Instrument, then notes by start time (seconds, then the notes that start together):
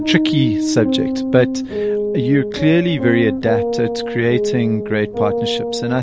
tuba
0.00 D#4
0.83 C4
1.69 G#3
2.55 C#4
2.98 C4
3.44 A#3
4.27 G#3
5.14 A#3